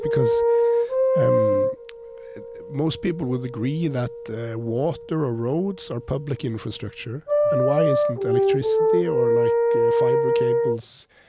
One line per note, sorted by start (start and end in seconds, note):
0.00 0.88 A#4
0.88 1.76 C5
1.76 7.27 A#4
7.27 8.15 D5
8.16 8.60 G4
8.61 9.04 A4
9.04 10.79 A#4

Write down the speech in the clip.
because um, most people would agree that uh, water or roads are public infrastructure, and why isn't electricity or like uh, fiber cables?